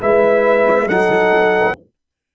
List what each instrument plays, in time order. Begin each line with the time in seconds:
0.00 tuba G#3, trombone E4, horn B4, trumpet E5
0.86 tuba F#3, trombone D#4, horn A4, trumpet F#5